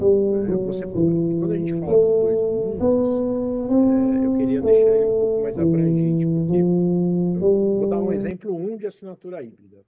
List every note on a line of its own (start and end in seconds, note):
0.00 0.46 G3
0.47 0.94 F#3
0.94 1.86 E3
1.86 2.78 A3
2.79 3.68 B3
3.68 4.61 C4
4.63 5.55 A3
5.56 6.48 E3
6.48 7.40 F3
7.40 8.31 G3